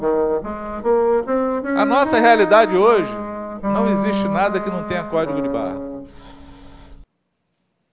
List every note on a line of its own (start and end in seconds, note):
0.00 0.40 D#3
0.43 0.83 G#3
0.83 1.23 A#3
1.26 1.62 C4
1.62 2.02 C#4
2.03 2.80 D#4
2.80 3.60 G#3
3.62 4.42 G3
4.43 5.23 G#3
5.23 6.03 C#3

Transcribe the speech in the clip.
A nossa realidade hoje, não existe nada que não tenha código de barra.